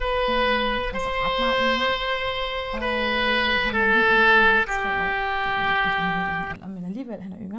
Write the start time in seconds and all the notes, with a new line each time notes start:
0.00 B4
0.93 C5
2.80 B4
3.72 A4
4.66 G4